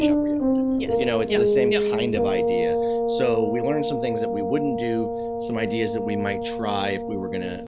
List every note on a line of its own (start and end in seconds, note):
0.00 0.40 D4
0.40 0.83 C4
0.88 1.27 A#3
1.27 2.13 G#3
2.15 7.67 A#3